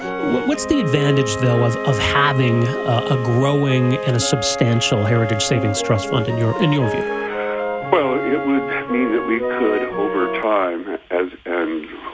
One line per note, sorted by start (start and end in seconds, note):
0.00 0.49 F#3
0.00 0.52 C#4
0.00 0.53 A#4
0.00 0.52 F#5
0.49 4.14 G#3
0.49 3.66 C4
0.49 3.66 G#4
0.49 4.18 D#5
3.66 5.75 G#4
3.66 4.18 C5
4.17 5.47 C#4
4.17 7.05 C#5
4.17 6.27 F5
5.48 5.74 C4
5.75 6.02 A#3
5.75 6.27 C#4
6.02 6.25 G#3
6.25 6.77 F#3
6.25 6.50 D#4
6.25 6.79 A#5
6.50 6.77 F4
6.78 7.82 G#3
6.78 7.05 D#4
6.78 7.29 G#5
7.05 7.28 C#4
7.05 7.31 A#4
7.28 7.80 D#4
7.28 7.83 C5
7.28 7.55 F#5
7.57 8.86 F5
7.82 8.86 C#3
7.82 9.37 C#4
7.82 8.87 G#4
8.86 9.37 A#3
8.86 10.16 F#4
8.86 9.38 C#5
9.37 9.89 B3
9.37 9.91 D#5
9.91 10.43 F#3
9.91 10.43 A#3
9.91 10.43 C#5
10.16 10.42 E4